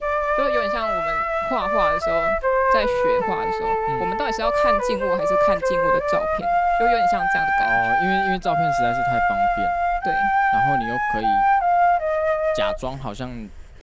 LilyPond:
\new Staff \with { instrumentName = "flute" } { \time 4/4 \tempo 4 = 150 d''2 e''2 | d''4 e''4 c''4 b'4 | a'2. d''4 | b'8 c''8 d''4 c''4 d''8 dis''8 |
f''2 g''2~ | g''4 f''2.~ | f''4 g''2 gis''4 | g''4 f''4 dis''2 | }